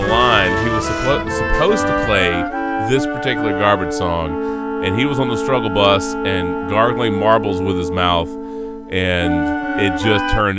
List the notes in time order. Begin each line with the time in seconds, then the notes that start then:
0.00 F#3 F#4 A4 C#5
0.21 G#3
0.41 A3 E4
0.62 D5
0.82 G#3 B4 E5
1.25 A3 A4 C5
1.66 B3 D4 G4 D5
2.09 C4 E5
2.29 D4 F5
2.47 C#4 E4 A4 G5
2.92 D4 F#5
3.34 D3
4.16 A3 C#4 E5
9.16 D4 F#5
9.59 C#4
9.99 B3 B4 G5